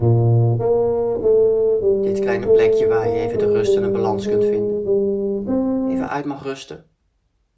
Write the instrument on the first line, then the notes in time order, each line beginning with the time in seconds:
tuba
0.00 A#2
0.59 A#3
1.21 A3
1.81 G3
2.44 A3
3.03 A#3
3.34 G#3
3.64 G3
4.24 G#3
4.85 G3
5.47 C4